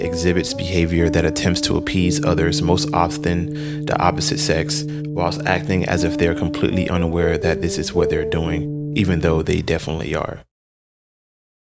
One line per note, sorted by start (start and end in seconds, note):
0.00 0.48 B3
0.48 0.97 C#4
0.97 1.97 D4
1.99 5.93 D3
5.93 6.68 D4
6.71 6.92 C#4
6.92 7.17 B3
7.17 7.40 A3
7.40 7.90 G3
7.92 8.42 A3
8.43 9.42 D3